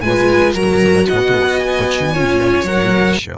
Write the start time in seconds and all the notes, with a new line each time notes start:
0.00 G#3 F4 B4 G#5
0.53 F#3 F#4 A#4 A#5
1.07 B3 D#5 F#5
1.59 G#5
2.12 C#4 F4 C#5
2.63 F#3 A#4 F#5